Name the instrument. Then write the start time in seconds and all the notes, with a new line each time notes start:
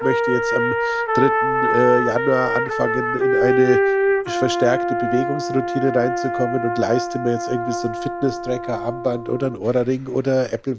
trumpet
0.00 A#4
1.07 A4
2.14 A#4
2.69 A4
3.20 G4
4.25 F4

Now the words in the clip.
möchte jetzt am 3. Äh, Januar anfangen, in eine verstärkte Bewegungsroutine reinzukommen und leiste mir jetzt irgendwie so ein Fitness-Tracker, Armband oder ein Ohrring oder Apple